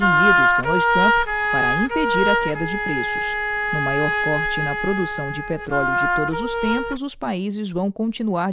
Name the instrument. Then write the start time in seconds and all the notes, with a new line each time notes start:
oboe
0.00 F4
0.63 A#4
1.25 G#4
1.89 A#4
2.53 G#4
5.69 F4
6.31 A#4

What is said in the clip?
Unidos, Donald Trump, para impedir a queda de preços. No maior corte na produção de petróleo de todos os tempos, os países vão continuar